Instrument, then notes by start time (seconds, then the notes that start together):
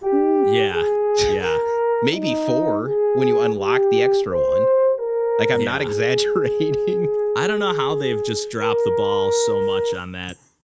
horn
0.01 G4
0.71 G#4
1.40 A#4
2.13 D#4
2.83 G#4
3.55 G4
4.30 C5
4.98 A#4
5.73 G#4
8.58 A#4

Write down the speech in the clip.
Yeah, yeah. Maybe four when you unlock the extra one. Like I'm not exaggerating. I don't know how they've just dropped the ball so much on that.